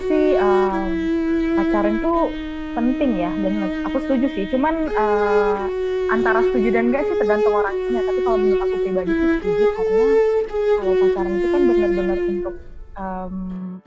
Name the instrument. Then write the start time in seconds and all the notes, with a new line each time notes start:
viola
0.00 F#4
0.71 E4
2.14 D#4
4.86 G#4
5.57 F#4
6.97 G#4
7.67 F#4
9.06 E4
9.42 G#4
9.75 A4
10.49 G#4
10.82 F#4
11.17 F4